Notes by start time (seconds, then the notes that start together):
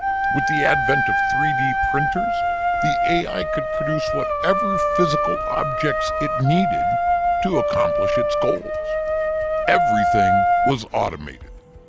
0.00 G5
2.14 F5
3.24 D#5
4.28 D5
5.34 D#5
6.43 F5
7.50 D5
8.61 D#5
9.65 F5